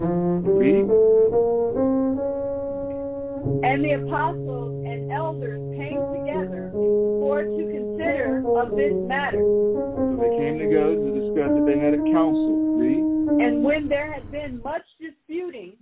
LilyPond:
\new Staff \with { instrumentName = "tuba" } { \time 4/4 \tempo 4 = 140 f4 g4 a4 ais4 | c'4 cis'2. | cis1~ | cis4.~ cis16 cis'4 fis4 gis16~ |
gis2~ gis8. cis'8 c'8 ais16~ | ais16 gis8 fis4 gis4 cis'8 c'8 ais16~ | ais8. gis2 d'4~ d'16 | dis'2. d'4 | }